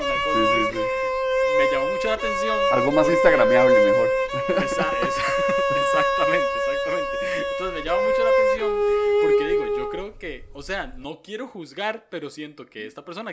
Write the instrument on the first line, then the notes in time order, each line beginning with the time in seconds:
violin
0.00 C#5
0.74 C5
2.19 C#5
2.90 C5
4.28 C#5
7.87 C5
8.58 G#4